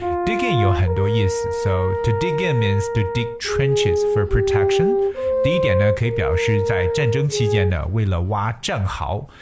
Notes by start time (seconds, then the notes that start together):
0.00 F4
0.86 A#4
3.44 G#4
4.27 G4
5.14 C5
6.02 A#4
7.29 G#4